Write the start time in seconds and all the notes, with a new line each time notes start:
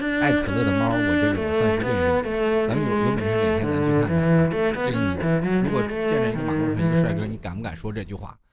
0.00 D4
0.46 C#4
0.90 D4
1.35 A3
1.82 B3
2.24 A3
2.73 G#3
3.19 A3
3.62 D3
4.08 E3
4.51 A3
4.75 B3
4.93 C#4
5.21 E3
5.42 F#3
5.68 G#3
5.89 A3
6.34 D#3
6.76 E3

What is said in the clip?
爱可乐的猫，我这个我算是认识你了。咱们有 有本事哪天咱去看看啊！这个你如果见着一个马路上一个帅哥，你敢不敢说这句话？